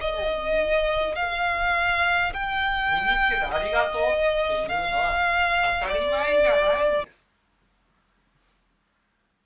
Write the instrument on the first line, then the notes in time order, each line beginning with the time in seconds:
violin
0.00 D#5
1.15 F5
2.33 G5
3.52 D#5
4.68 F5
5.88 D5